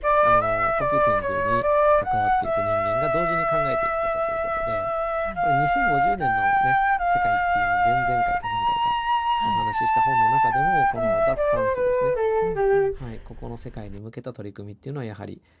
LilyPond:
\new Staff \with { instrumentName = "flute" } { \time 4/4 \tempo 4 = 148 d''4 e''4 d''4 cis''4 | d''4 fis''4 e''2~ | e''1~ | e''4~ e''16 f''2 g''8.~ |
g''4~ g''16 f''2~ f''8.~ | f''8. ais''2.~ ais''16 | a''2 g''4 e''4 | d''8 c''8 b'4 a'4 g'4 | }